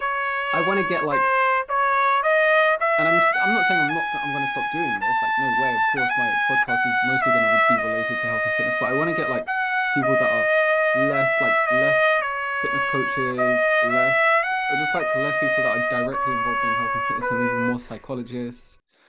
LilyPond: \new Staff \with { instrumentName = "trumpet" } { \time 4/4 \tempo 4 = 108 cis''2 c''4 cis''4 | dis''4 e''4 fis''4 gis''4~ | gis''4 a''4.~ a''16 fis''16 gis''4 | fis''4 e''4 dis''2~ |
dis''4 fis''4 dis''2 | e''4 dis''4 cis''2 | dis''4 e''4 fis''4 dis''4~ | dis''4 cis''2 b'4 | }